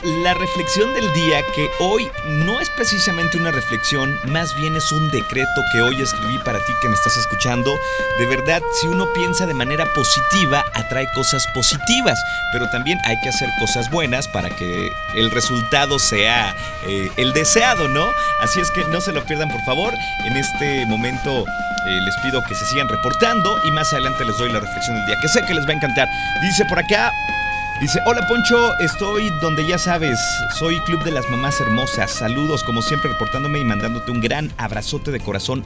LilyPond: \new Staff \with { instrumentName = "oboe" } { \time 4/4 \tempo 4 = 56 c''2 d''2 | dis''4 f''8 dis''8 d''4 c''4 | ais'4 d''4 e''4 f''4 | g''4 dis''2. |
d''2 g''2 | f''4 dis''2 f''4 | g''4 gis''4 f''4 dis''4 | f''8 dis''8 cis''4 dis''2 | }